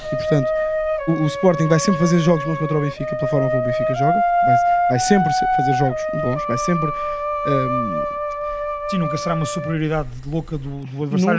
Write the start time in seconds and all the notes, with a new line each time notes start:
0.00 D#5
0.98 C#5
2.96 D#5
3.93 F5
4.91 F#5
5.89 D#5
6.35 D5